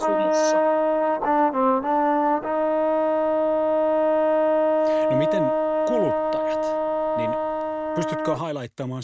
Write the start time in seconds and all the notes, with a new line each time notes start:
0.00 D#4
1.24 D4
1.52 C4
1.82 D4
2.43 D#4